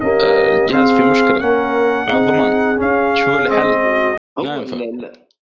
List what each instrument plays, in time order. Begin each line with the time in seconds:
0.00 trombone A#3, tuba C#4, horn G4, trumpet D#5
0.70 trombone C4, tuba C4, horn G#4, trumpet F5
1.39 tuba A#3, trombone C#4, horn A#4, trumpet F#5
2.05 tuba C4, trombone D#4, horn G#4
2.76 trombone C#4, tuba C#4, trumpet F5
3.45 tuba G#3, trombone C4, trumpet D#5
3.83 horn F#4